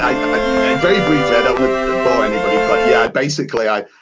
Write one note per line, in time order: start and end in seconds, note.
0.00 0.79 A3
0.00 0.38 D4
0.00 0.77 C5
0.00 1.55 F5
0.43 0.79 C4
0.79 1.55 B3
0.79 2.31 G4
0.79 1.55 D5
1.55 2.29 C4
1.55 3.06 C5
1.55 2.32 E5
2.29 3.05 A3
2.29 3.06 A4
2.29 3.06 F5